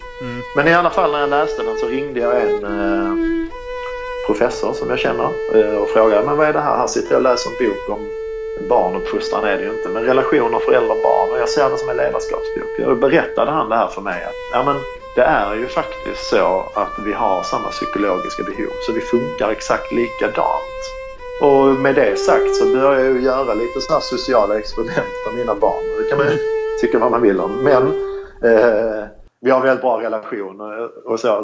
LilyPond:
\new Staff \with { instrumentName = "viola" } { \time 4/4 \tempo 4 = 68 b'4 a'4. gis'8 e'4 | b'4 a'2. | b'4 a'2.~ | a'1 |
b'4 c''2 d''4~ | d''4 b'4 c''2 | b'4 g'4 c''2 | b'4 a'2 g'4 | }